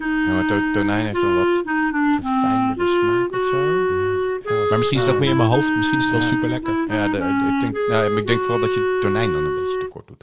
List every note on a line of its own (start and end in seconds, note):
0.00 1.09 D#4
1.12 1.64 F4
1.64 1.92 D#4
1.92 2.19 D4
2.21 2.76 C4
2.76 3.30 F4
3.30 4.40 F#4
4.44 4.94 G#4
4.94 5.22 F#4
5.23 5.50 E4
5.50 6.60 D#4
6.62 6.87 E4
6.87 7.15 D#4
7.17 7.72 C#4
7.72 8.24 G#4
8.24 9.89 F#4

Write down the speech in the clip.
Ja, maar to- tonijn heeft een wat verfijndere smaak of zo. Ja. Ja, of- Maar misschien is het ook ah, meer in mijn hoofd. Misschien is het wel Ja. super lekker. Ja, de, de- ik, denk, nou, maar ik denk vooral dat je tonijn dan een beetje tekort doet.